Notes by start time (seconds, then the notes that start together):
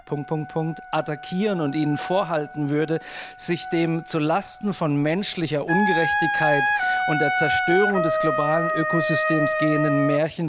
0.00 F#5
5.67 G#5
6.79 F#5
7.93 D#5